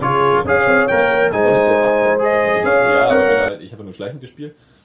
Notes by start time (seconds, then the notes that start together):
0.00 C#3 F4 G#4 C#5
0.44 C#4 G#4 C#5 F5
0.66 C4
0.87 A#3 A#4 G5
1.32 G#3 D#4 C5 G#5
2.19 G#4 D#5
2.63 C#4 C#5 F5
3.09 C4 A#4 F#5
3.25 A#3